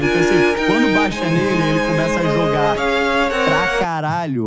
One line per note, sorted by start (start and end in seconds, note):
0.00 0.55 D4
0.00 0.55 F4
0.00 1.10 A#4
0.00 0.56 G#5
0.55 2.19 D#4
0.55 1.11 D#4
0.55 1.10 G5
1.11 2.74 G#3
1.11 2.74 C5
1.11 2.20 G#5
2.23 3.30 G#4
2.23 2.77 D#5
2.74 3.31 C#4
2.74 3.84 C#5
2.74 3.30 F5
3.30 3.57 C4
3.30 3.84 A#4
3.30 3.84 F#5
3.57 3.84 A#3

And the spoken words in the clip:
Então, assim, quando baixa nele, ele começa a jogar pra caralho.